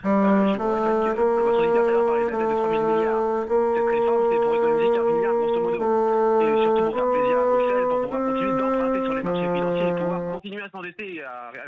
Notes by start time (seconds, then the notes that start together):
0.03 G3
0.58 A3
1.15 A#3
2.31 A3
3.48 A#3
5.78 A3
6.92 B3
8.10 C4
9.23 F3